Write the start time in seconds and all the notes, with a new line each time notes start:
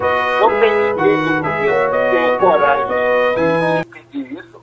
0.00 B3 F#4 B4 D#5
0.46 G#3 G#4 E5
0.96 D#3 F#4 F#5
1.42 G#3 G#4 E5
1.67 A#3 F#4 C#5
1.90 B3 D#5
2.16 B4
2.38 F#3 A#4 C#5
2.62 A#3 C#5
2.87 B3 B4 D#5
3.36 E3 E4 G#5
3.60 D#4